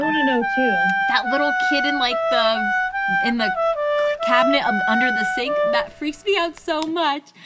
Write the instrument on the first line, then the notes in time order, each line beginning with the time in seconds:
clarinet
0.00 A5
0.40 G5
1.23 F#5
2.09 E5
2.53 F#5
2.91 G5
3.37 F#5
3.55 E5
3.75 D5
4.18 E5
4.61 F#5
5.44 D5